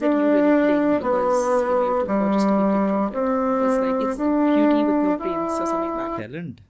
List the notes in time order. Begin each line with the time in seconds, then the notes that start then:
0.00 D4
1.02 B3
2.07 G3
3.13 C4
4.17 D4
5.19 E4